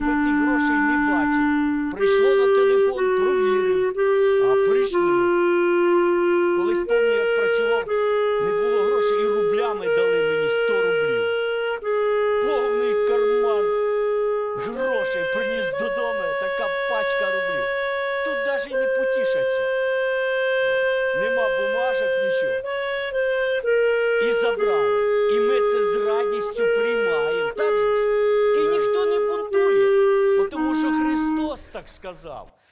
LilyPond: \new Staff \with { instrumentName = "clarinet" } { \time 4/4 \tempo 4 = 61 d'2 g'4 fis'4 | g'4 f'2 ais'4 | gis'2 ais'2 | gis'2. c''4 |
cis''2. c''4~ | c''2. cis''8 c''8 | ais'4 gis'2 ais'4 | gis'2 g'4 dis'4 | }